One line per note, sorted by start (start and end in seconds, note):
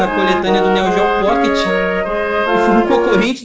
0.00 0.44 G#3
0.00 0.41 C5
0.00 0.42 G#5
0.07 0.24 D#4
0.24 0.45 F4
0.42 0.82 D#3
0.42 0.84 F#4
0.42 0.84 A#4
0.42 1.23 F#5
0.82 1.22 G#3
0.82 1.65 G#4
0.82 1.24 C5
1.26 1.64 C#4
1.26 2.04 C#5
1.26 1.45 F5
1.45 2.47 D#5
1.64 2.05 F#3
1.64 2.05 A#4
2.04 2.44 G#3
2.04 2.46 G#4
2.04 2.85 C5
2.44 2.85 A3
2.44 3.26 F4
2.44 2.86 F5
2.86 3.26 A#3
2.86 3.26 A#4
2.86 3.26 C#5